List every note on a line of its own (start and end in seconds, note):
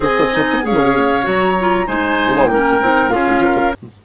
0.00 0.62 C4
0.00 0.29 G#4
0.00 0.64 D#5
0.00 0.66 G#5
0.32 0.62 D#4
0.62 1.26 C#4
0.62 1.22 G#4
0.62 1.86 C#5
0.62 1.28 F5
1.22 1.87 F#3
1.22 1.53 F#4
1.29 1.87 A#5
1.60 1.86 F4
1.86 2.48 G#3
1.86 2.49 D#4
1.86 2.49 C5
1.86 2.47 G#5
2.47 2.79 A#3
2.47 2.81 C#4
2.47 3.14 A#4
2.47 3.09 G5
2.81 3.12 C4
2.81 3.09 D#4
3.09 3.74 C#4
3.09 3.72 F4
3.09 3.44 G#4
3.09 3.71 F5
3.44 3.75 A#4